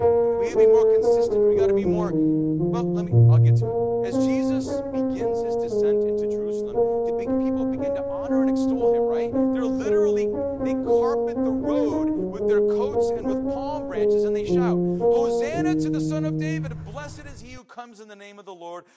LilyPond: \new Staff \with { instrumentName = "tuba" } { \time 4/4 \tempo 4 = 116 ais4 a4 ais8 gis8 g8 f8 | dis4 f4 ais,4 ais4 | c'4 cis'8 c'8 ais4 gis4~ | gis4 ais4 c'4 cis'4 |
c'4 ais4 c'4 gis4 | cis'8 c'8 ais4 c'8 d'8 dis'8 fis8 | gis4 ais8 c'8 cis'4 gis4 | f4 ais4 dis2 | }